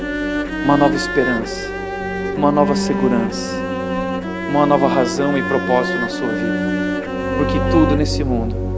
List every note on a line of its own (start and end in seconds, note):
0.00 0.47 D4
0.49 0.94 D#4
0.94 1.41 F4
1.44 2.36 G4
2.36 3.30 G3
3.30 4.22 C4
4.22 5.16 E4
5.20 6.09 F4
6.09 7.03 D4
7.05 7.99 C4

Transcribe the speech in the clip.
uma nova esperança, uma nova segurança, uma nova razão e propósito na sua vida, porque tudo nesse mundo